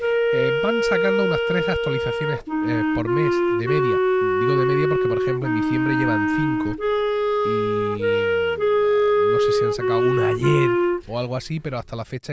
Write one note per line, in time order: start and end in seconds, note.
0.00 2.40 A#4
2.47 3.03 D#4
3.03 3.63 F4
3.63 5.40 F#4
5.40 6.75 D#4
6.77 7.97 G#4
7.99 8.57 A#4
8.57 9.77 G#4
9.77 10.37 F#4
10.40 11.00 F4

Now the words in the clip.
Eh, van sacando unas tres actualizaciones por mes de media. Digo de media porque, por ejemplo, en diciembre llevan cinco y ah, no sé si han sacado una ayer o algo así, pero hasta la fecha